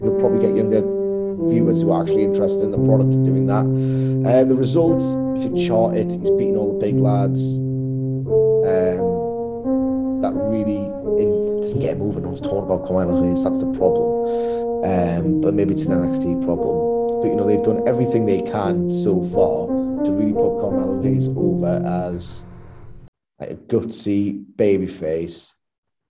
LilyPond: \new Staff \with { instrumentName = "tuba" } { \time 4/4 \tempo 4 = 87 g2 e4 g4 | c2. c'4 | f4 g4 c2 | a4 ais4 c'4 cis'4 |
gis4 cis4 cis'4 c'4 | ais2 dis4 c'4 | ais2. f4 | ais8 c'8 d'8 ais8 c'8 c8 f4 | }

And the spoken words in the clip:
You'll probably get younger viewers who are actually interested in the product doing that. Um, the results, if you chart it, he's beating all the big lads. Um, that really in, doesn't get him moving. No one's talking about Kyle Hayes. That's the problem. Um, but maybe it's an NXT problem. But you know, they've done everything they can so far to really put Carmelo Hayes over as like a gutsy baby face.